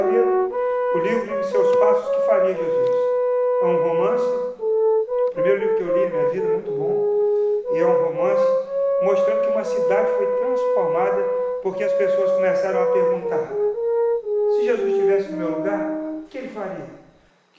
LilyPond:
\new Staff \with { instrumentName = "horn" } { \time 4/4 \tempo 4 = 118 fis'4 b'4. cis''8 b'4 | cis''4 b'2.~ | b'4 a'4 b'8 c''8 a'8 c''8 | b'8 a'8 gis'2 b'4 |
c''4 cis''2 b'4~ | b'2. cis''4~ | cis''4 b'4 ais'8 gis'8 ais'4 | gis'4 g'4 dis'2 | }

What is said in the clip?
leram o livro em seus passos que faria Jesus. É um romance, o primeiro livro que eu li na minha vida, muito bom. E é um romance mostrando que uma cidade foi transformada porque as pessoas começaram a perguntar: se Jesus estivesse no meu lugar, o que ele faria? O